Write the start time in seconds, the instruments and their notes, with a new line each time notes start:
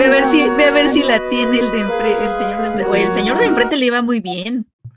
0.00 bassoon A#3, clarinet F#4, oboe C#5, flute F#5
0.94 bassoon B3, oboe B4, flute D#5
1.85 bassoon A#3, clarinet G#4, flute F5
2.31 bassoon G#3
2.78 bassoon A#3, clarinet F#4, oboe C#5, flute F#5
3.25 bassoon D#4, oboe A#4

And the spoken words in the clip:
Ve a ver si, ve a ver si la tiene el de enfre- el señor de enfrente. Oye, el señor de enfrente le iba muy bien.